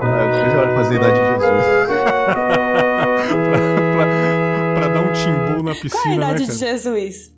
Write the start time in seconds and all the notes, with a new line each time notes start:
0.00 B2 D#4 F#4 B4
0.91 B3 F#4 B4 D#5
1.39 A#3 G#4 F5
1.65 G#3
1.87 A#3 F#4 C#5 F#5
2.34 B3 B4 D#5
3.27 E3 G#4 E5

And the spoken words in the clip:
Ah, eu não vejo a hora de fazer a idade de Jesus. pra, pra, pra, dar um timbu na piscina, Qual é a idade né, de Jesus?